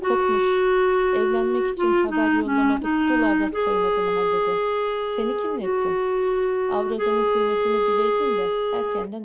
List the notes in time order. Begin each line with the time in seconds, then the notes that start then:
0.00 F#4
1.76 F4
2.08 D#4
2.43 C#4
2.81 D#4
3.51 G#4
5.60 F#4
6.96 G#4